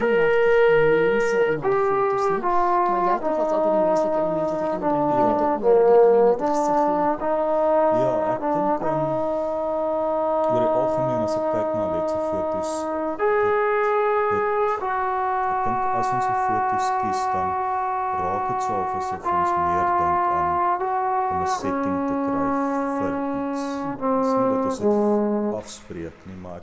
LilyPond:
\new Staff \with { instrumentName = "trombone" } { \time 4/4 \tempo 4 = 75 ais'2 g'4 f'4 | dis'2 d'4 ais4 | d'4 dis'4. d'8 dis'4~ | dis'1~ |
dis'8 gis'2 fis'4.~ | fis'1 | f'2 fis'4 cis'4~ | cis'2 c'4 gis4 | }